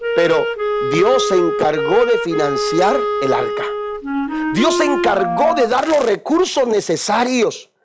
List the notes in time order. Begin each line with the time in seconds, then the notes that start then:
0.00 A#4
0.56 G#4
1.70 A#4
2.29 G#4
4.01 C#4
4.27 D#4
4.55 F4
5.11 A#3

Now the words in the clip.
Pero Dios se encargó de financiar el arca. Dios se encargó de dar los recursos necesarios.